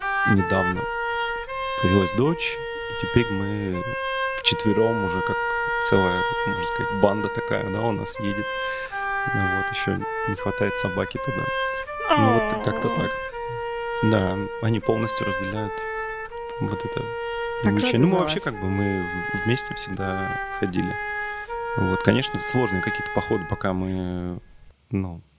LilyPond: \new Staff \with { instrumentName = "oboe" } { \time 4/4 \tempo 4 = 81 g'8 a'8 ais'4 c''4 ais'4~ | ais'4 c''4 ais'2~ | ais'2. c''4 | g'4. a'8 b'4 c''4 |
d''4 c''4 ais'2 | c''4 a'4 ais'2~ | ais'4 gis'2 g'4 | gis'4 ais'4 gis'2 | }